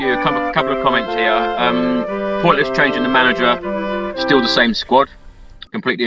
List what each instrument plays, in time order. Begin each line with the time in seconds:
0.00 bassoon B3, clarinet D4, oboe D5, flute G5
0.28 flute F5
0.53 bassoon C4, clarinet G4, oboe C5, flute E5
1.04 bassoon A3, clarinet F4, flute F5
1.56 bassoon F3, clarinet A4, flute D5
2.07 bassoon G3, clarinet G4, oboe B4
2.58 bassoon C3, oboe C5, flute E5
2.85 bassoon D3
3.10 bassoon E3
3.35 bassoon F3
3.59 bassoon G3, clarinet F4, oboe B4, flute D5
3.73 clarinet E4
3.87 clarinet F4
4.12 bassoon C3, clarinet E4, oboe G4, flute C5